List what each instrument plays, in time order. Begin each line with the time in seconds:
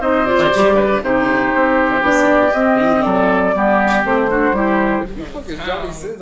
0.00 bassoon C4, clarinet D#4, oboe C5, flute D#5
0.25 clarinet F4, flute D5
0.52 bassoon G3, clarinet G4
0.75 oboe B4
1.01 bassoon C3, clarinet D#4, oboe G4, flute C5
1.54 bassoon C4
1.99 bassoon B3, clarinet D4, flute D5
2.52 bassoon C4, clarinet C4, flute D#5
3.02 bassoon F#3, oboe A4, flute D5
3.53 bassoon G3, clarinet B3, oboe G4
4.03 bassoon A3, clarinet C4, flute C5
4.30 clarinet D4, oboe F#4
4.51 bassoon G3, clarinet E4, oboe G4